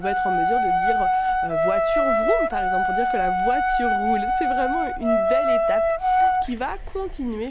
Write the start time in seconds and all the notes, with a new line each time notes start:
0.00 F#5
1.49 E5
2.49 F#5
5.00 E5
5.96 F#5